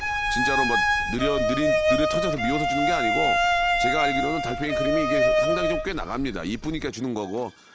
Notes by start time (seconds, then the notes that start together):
0.00 G#5
1.18 D#5
2.37 F5
4.68 D#5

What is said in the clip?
진짜로 뭐 느려 느리 느려 터져서 미워서 주는 게 아니고 제가 알기로는 달팽이 크림이 이게 상당히 좀 꽤 나갑니다. 이쁘니까 주는 거고